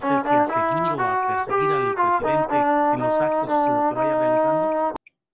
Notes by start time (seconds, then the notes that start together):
0.02 C#4
0.25 D4
0.48 E4
0.98 F#4
1.50 G4
1.97 F4
2.24 D#4
2.49 D4
2.99 D#4
3.47 D4
3.95 D#4